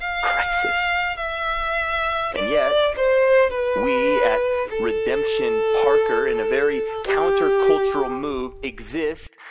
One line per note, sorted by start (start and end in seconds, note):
0.00 1.16 F5
1.16 2.34 E5
2.36 2.95 D5
2.96 3.50 C5
3.50 4.67 B4
4.70 7.05 A4
7.05 8.22 G4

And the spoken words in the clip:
crisis. And yet, we at Redemption Parker, in a very countercultural move, exist,